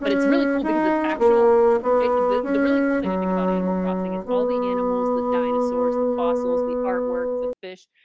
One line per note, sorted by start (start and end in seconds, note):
0.00 0.61 C#4
0.63 1.19 D#4
1.19 1.79 A#3
1.82 2.42 B3
2.42 3.03 C#4
3.03 4.25 F#3
4.25 7.53 B3